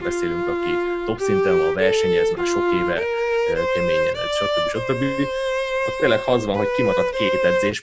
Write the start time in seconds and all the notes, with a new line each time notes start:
0.00 F4
1.18 G4
1.78 A4
2.37 F4
2.96 A#4
3.55 C5
4.14 D5
4.73 C5
6.54 B4
7.12 C5